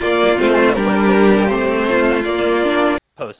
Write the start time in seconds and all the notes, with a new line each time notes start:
0.00 A#3 F4 D5
0.37 A3 C4 C5
0.73 G3 D4 G4 A#4
1.47 A3 C4 C5
1.88 F4
2.24 A#3 D5
2.64 D4